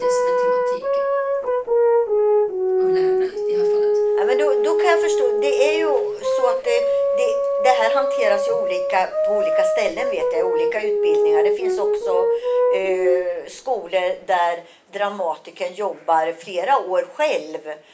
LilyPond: \new Staff \with { instrumentName = "horn" } { \time 4/4 \tempo 4 = 145 b'2 cis''4. b'8 | ais'4 gis'4 fis'2 | gis'1~ | gis'2. c''4 |
cis''1~ | cis''2 dis''2 | cis''8 b'8 ais'4 gis'2 | fis'8 gis'8 ais'4 b'4 fis'4 | }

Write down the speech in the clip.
det som en tematik av lärarna i det här fallet. Ja, men då, då kan jag förstå. Det är ju så att det, det, det här hanteras ju olika, på olika ställen vet jag, olika utbildningar. Det finns också eh, skolor där dramatiken jobbar flera år själv